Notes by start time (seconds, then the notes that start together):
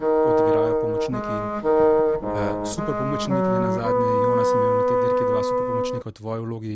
0.00 D#3
1.11 G#3
1.62 D#3
2.21 G#2
2.76 G#3
3.28 F#3
3.82 B3